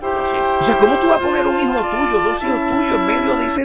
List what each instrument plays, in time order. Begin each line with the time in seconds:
0.00 bassoon E4, clarinet G4, oboe C5, flute G5
1.18 bassoon F4, clarinet F4, flute A5
1.82 oboe D5
2.39 bassoon C#4, clarinet E4, oboe E5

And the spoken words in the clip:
los hijos. O sea, ¿cómo tú vas a poner un hijo tuyo, dos hijos tuyos en medio de ese